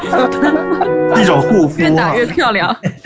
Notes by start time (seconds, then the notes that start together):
0.00 F#3 C#4 F#4 A#4
0.83 D#3 B3 B4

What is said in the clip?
一种护肤、啊，越打越漂亮。